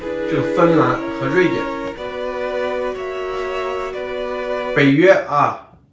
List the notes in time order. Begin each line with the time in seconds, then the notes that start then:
0.00 D4 E4 G#4 B4
0.95 C#4 A#4 C#5
1.96 B3 F#4 B4 D5
2.94 A#3 C#5 E5
3.93 B3 B4 D5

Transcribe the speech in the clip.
这个芬兰和瑞典。北约啊，